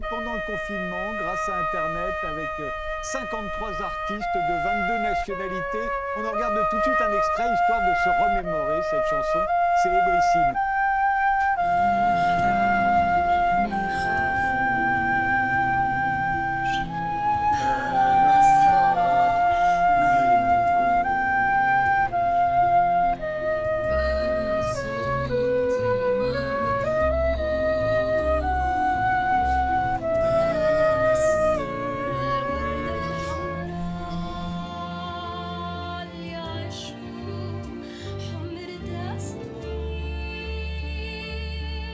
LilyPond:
\new Staff \with { instrumentName = "flute" } { \time 4/4 \tempo 4 = 57 dis''1 | f''4 cis''4 dis''4 f''4 | dis''4 f''4 g''4 f''4~ | f''4 g''2. |
gis''4 g''4 f''2 | g''4 f''4 dis''4. cis''8 | b'4 cis''8 dis''16 e''16 dis''4 fis''4~ | fis''8 e''8 dis''4 cis''2 | }